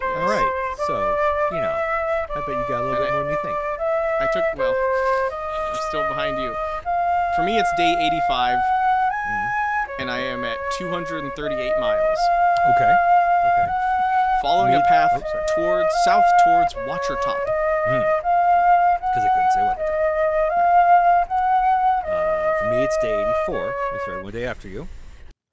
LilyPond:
\new Staff \with { instrumentName = "flute" } { \time 4/4 \tempo 4 = 79 c''4 d''4 e''4 d''4~ | d''4 e''4 c''4 dis''4~ | dis''4 f''2 fis''4 | gis''4 cis''2 dis''4 |
f''2 fis''4 f''4 | dis''4 f''4 cis''4 dis''4 | f''4 fis''4 dis''4 f''4 | fis''4 dis''2 cis''4 | }